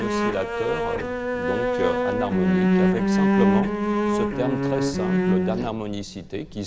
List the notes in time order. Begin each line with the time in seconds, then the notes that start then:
0.00 G#3
0.33 A#3
1.00 B3
2.30 F#3
2.97 G3
3.65 G#3
4.31 C#3
4.93 F#3